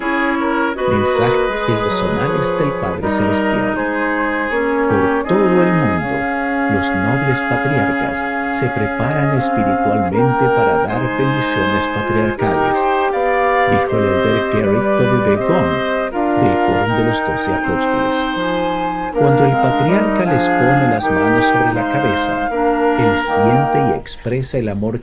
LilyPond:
<<
  \new Staff \with { instrumentName = "flute" } { \time 4/4 \tempo 4 = 80 cis''4 dis''2 cis''4 | dis''4 c''4 cis''4 dis''4 | f''1 | dis''8 f''4 g''4 gis''4.~ |
gis''8 g''4 f''4 dis''4 d''8~ | d''8 dis''4 f''4 g''4.~ | g''8 gis''4 f''4 dis''8 f''4 | g''4 f''2 g''4 | }
  \new Staff \with { instrumentName = "oboe" } { \time 4/4 gis'8 ais'8 b'2. | ais'4 gis'4. g'8 gis'4~ | gis'1~ | gis'4. ais'4 c''4.~ |
c''8 ais'8 c''8 d''4 c''4 b'8~ | b'8 c''4 ais'2 c''8~ | c''4. ais'4. gis'4 | g'4 c''4 ais'2 | }
  \new Staff \with { instrumentName = "clarinet" } { \time 4/4 e'4 fis'4 gis'2 | dis'2 cis'4 dis'4 | cis'1~ | cis'2~ cis'8 dis'4. |
f'8 g'2.~ g'8~ | g'4. f'4 dis'4.~ | dis'4. d'8 c'16 d'16 dis'8 d'4 | dis'2 d'4 ais4 | }
  \new Staff \with { instrumentName = "bassoon" } { \time 4/4 cis'4 b8 ais8 gis8 fis8 f4 | g4 gis4 ais4 c'4 | cis'2 cis4. cis'8~ | cis'8 c'4 ais4 gis4.~ |
gis8 dis'4 b4 c'4 g8~ | g8 c'4 d'4 dis'4 c'8~ | c'8 f4 ais8 gis8 g8 f4 | dis4 gis4 ais4 dis4 | }
>>